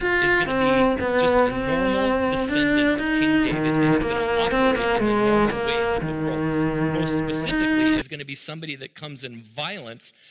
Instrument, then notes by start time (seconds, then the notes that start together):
cello
0.00 F4
0.46 C4
1.00 B3
1.50 C4
2.49 D4
2.98 D#4
3.51 D#3
4.01 A#3
4.51 C4
4.75 A#3
4.99 G#3
5.50 A#3
6.01 D#3
7.48 D#4